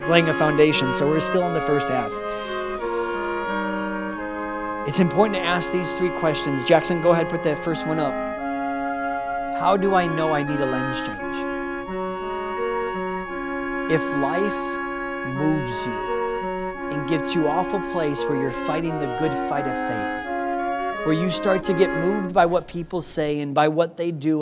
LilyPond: <<
  \new Staff \with { instrumentName = "flute" } { \time 4/4 \tempo 4 = 86 cis''4. dis''8 f''4 dis''4 | cis''2 c''4 cis''4~ | cis''2. dis''4 | f''2 gis''2~ |
gis''4 ais''2 gis''4~ | gis''2 ais''2 | gis''2. fis''4~ | fis''4 f''4 dis''4 cis''4 | }
  \new Staff \with { instrumentName = "oboe" } { \time 4/4 gis'4 ais'8 c''8 cis''4 c''4 | ais'2 gis'2~ | gis'1~ | gis'2 cis''4 dis''4 |
cis''1~ | cis''1~ | cis''2~ cis''8 c''8 ais'4 | gis'4. cis''4 c''8 gis'4 | }
  \new Staff \with { instrumentName = "clarinet" } { \time 4/4 f'4 fis'4 gis'4. fis'8 | f'4 dis'2 f'4~ | f'2. c'4 | cis'2 f'4 dis'4 |
f'4 fis'2 f'4~ | f'2 fis'2 | f'2. fis'8 f'8 | dis'4 f'8. fis'16 gis'8 dis'8 f'4 | }
  \new Staff \with { instrumentName = "bassoon" } { \time 4/4 cis'4 fis4 cis4 gis4 | ais8 gis8 g4 gis4 cis4~ | cis2 f4 gis4 | cis'2. c'4 |
cis'4 fis8 gis8 ais8 fis8 cis'4~ | cis'2 fis8 gis8 ais8 fis8 | cis'2 ais8 cis'8 dis'8 cis'8 | c'4 cis'4 gis4 cis'4 | }
>>